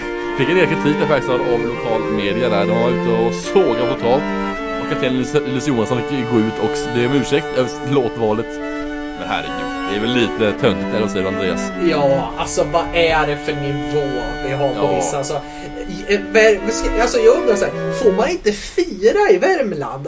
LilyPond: <<
  \new Staff \with { instrumentName = "violin" } { \time 4/4 \tempo 4 = 105 ais'2. c''4~ | c''2 d''4 e''4~ | e''4 fis''2.~ | fis''2. e''8 fis''8~ |
fis''2~ fis''8 e''4.~ | e''4. fis''2~ fis''8~ | fis''1~ | fis''4 e''4 d''4 cis''4 | }
  \new Staff \with { instrumentName = "violin" } { \time 4/4 f'4 g'8 a'8 ais'2 | a'2 f'4 ais'4 | a'1~ | a'1~ |
a'8 cis''4 fis'4 b'4 a'8~ | a'1~ | a'1~ | a'4 ais'4 b'4. ais'8 | }
  \new Staff \with { instrumentName = "viola" } { \time 4/4 d'2 f'4 g'4 | f'2 d'2 | cis'4 d'2.~ | d'1~ |
d'8 cis'4 d'2 cis'8 | b8 cis'4 d'2~ d'8~ | d'1~ | d'4 e'4 fis'4 g'8 fis'8 | }
  \new Staff \with { instrumentName = "cello" } { \time 4/4 ais8 a8 g4 d4 dis4 | f2 ais8 a8 g4 | a4 d2.~ | d2~ d8 d'4. |
cis'8 b8 ais8 b8 a8 g4 a8 | g8 fis8 e8 d2~ d8~ | d1 | d'4 cis'4 b4 e8 fis8 | }
>>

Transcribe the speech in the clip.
fick en del kritik där Färjestad av lokal media där. De var ute och sågade dem totalt. Och kaptenen Linus- Johansson fick gå ut och be om ursäkt över låtvalet. Men herregud, det är väl lite töntigt eller vad säger du Andreas? Ja, alltså vad är det för nivå vi har på Ja. vissa? Alltså, eh, alltså jag undrar så här, får man inte fira i Värmland?